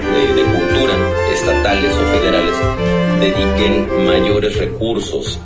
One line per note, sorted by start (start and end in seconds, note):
0.00 0.28 B3
0.00 0.28 D4
0.00 0.57 G4
0.00 1.12 G5
0.28 0.55 C4
0.28 0.58 E4
0.57 0.84 D4
0.57 0.85 F4
0.57 1.67 C5
0.84 1.11 E4
0.84 1.11 G4
1.11 1.39 F4
1.11 1.39 A4
1.11 1.67 A5
1.39 1.67 D4
1.39 1.67 F4
1.67 2.22 B3
1.67 2.21 D4
1.67 2.46 D5
1.67 1.94 G5
1.95 2.21 F5
2.21 2.76 C4
2.21 2.49 E4
2.21 2.76 E5
2.46 2.76 G4
2.46 3.29 C5
2.76 3.29 F3
2.76 3.04 A4
2.76 3.87 D5
3.05 3.30 D4
3.29 3.84 G3
3.29 3.57 G4
3.29 3.86 B4
3.61 3.88 F4
3.86 4.43 C3
3.86 4.44 E4
3.86 4.41 G4
3.86 4.42 C5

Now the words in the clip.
de, cultura, estatales o federales, dediquen mayores recursos